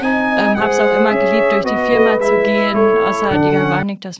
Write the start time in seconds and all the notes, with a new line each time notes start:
0.00 C4 D#4 D#5 G#5
0.55 G#3 G#4 C5 F#5
1.09 C#4 C#5 E5
1.63 B3 F#4 B4 D#5
1.92 A3
2.18 G#3 E4 E5
2.74 A3 A4 C#5
3.30 D3 D4 F#5
3.54 C#4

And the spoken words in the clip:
ähm, habe es auch immer geliebt, durch die Firma zu gehen, außer die Galvanik, das